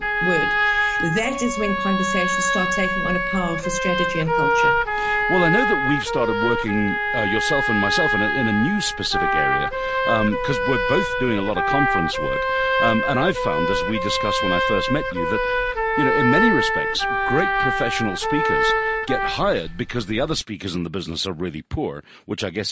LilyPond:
\new Staff \with { instrumentName = "oboe" } { \time 4/4 \tempo 4 = 99 gis'2 cis''2~ | cis''2 c''4 ais'4 | gis'2 ais'4 gis'4~ | gis'2. g'4 |
c''4 b'2 g'4 | c''2 b'4 c''4~ | c''4 b'4 a'2 | g'2 a'4. g'8 | }